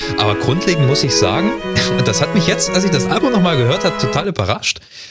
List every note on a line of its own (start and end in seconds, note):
0.00 0.27 C#4
0.00 0.79 C#4
0.00 0.80 E4
0.00 0.52 G#4
0.28 0.54 B3
0.54 1.07 A3
0.54 1.05 C#5
0.81 1.08 D#4
0.81 1.04 F#4
1.04 1.60 G#3
1.04 1.61 E4
1.04 1.31 G#4
1.04 1.31 B4
1.32 1.59 A#4
1.32 1.57 C#5
1.57 2.11 F#3
1.57 2.14 F#4
1.57 2.63 B4
1.57 2.10 D#5
2.10 2.64 E3
2.10 2.66 G#4
2.10 3.16 C#5
2.63 3.19 F#3
2.63 3.72 F#4
2.63 3.16 A#4
3.19 3.45 B3
3.19 4.25 B4
3.19 3.68 D#5
3.45 3.71 A#3
3.68 4.25 G#3
3.68 4.25 G#4
3.68 4.21 E5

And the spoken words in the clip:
aber grundlegend muss ich sagen, und das hat mich jetzt, als ich das Album nochmal gehört habe, total überrascht